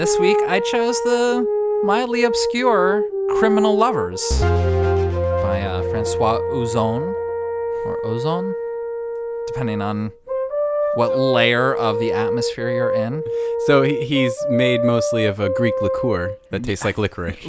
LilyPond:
\new Staff \with { instrumentName = "horn" } { \time 4/4 \tempo 4 = 117 gis'4 ais'4. gis'4. | ais'4 gis'4 g'4. a'8 | ais'8 gis'8 g'4 c''4 ais'4~ | ais'1~ |
ais'1 | c''8 d''4 c''4 ais'4.~ | ais'8 c''4 ais'2 c''8 | d''2 c''2 | }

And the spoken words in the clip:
this week I chose the mildly obscure Criminal Lovers by uh, Francois Ozon or Ozon, depending on what layer of the atmosphere you're in. So he, he's made mostly of a Greek liqueur that tastes like licorice.